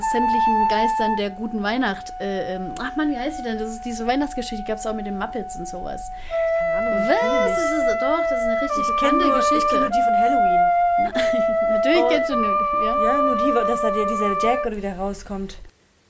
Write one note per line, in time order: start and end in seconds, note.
0.00 1.19 A5
1.19 6.29 F#5
6.29 8.69 E5
8.69 9.89 D5
9.89 11.09 F5
11.12 12.29 E5
12.29 14.69 D5